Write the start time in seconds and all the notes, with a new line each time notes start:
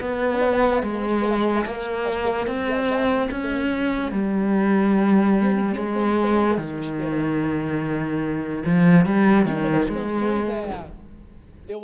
0.00 B3
0.83 G#3
1.65 A#3
2.46 C4
3.30 C#4
4.11 G3
5.75 G#3
6.57 D#3
8.65 F3
9.05 G3
9.45 D#3
9.88 G#3